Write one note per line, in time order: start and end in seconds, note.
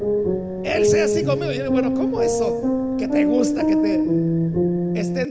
0.00 0.24 G#3
0.24 0.72 F#3
0.75 1.22 G#3
1.22 1.67 C#3
1.67 2.15 C4
2.15 2.62 A#3
2.62 3.09 C4
3.09 3.56 D4
3.58 4.05 D#4
4.05 4.53 E3
4.54 5.25 F3